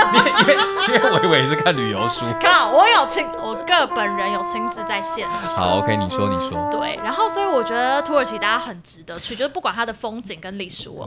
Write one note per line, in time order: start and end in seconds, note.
0.00 0.41 F4
0.42 0.86 G4
0.86 1.73 A4
1.74 1.95 G4
1.96 2.16 F4
2.16 3.89 E4
3.89 4.76 F4
4.76 5.20 E4
5.21 5.42 F4
5.42 5.64 E4
5.66 6.08 D4
6.08 6.52 C4
6.52 6.95 D4
6.96 8.69 E4